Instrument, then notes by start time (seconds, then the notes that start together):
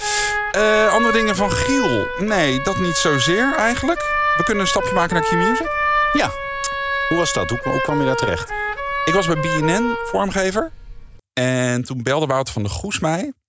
oboe
0.00 G#4
0.54 C#5
1.37 B4
2.26 C#5
3.95 D5
4.52 C#5
4.78 B4
5.09 A4
5.63 D5
6.22 C#5
7.62 C5
7.88 A#4
8.48 G#4
8.76 C#5
9.34 C5
9.60 A#4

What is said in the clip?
Eh, andere dingen van Giel? Nee, dat niet zozeer eigenlijk. We kunnen een stapje maken naar Q-Music. Ja. Hoe was dat? Hoe, kwam- hoe kwam je daar terecht? Ik was bij BNN vormgever. En toen belde Wouter van der Goes mij.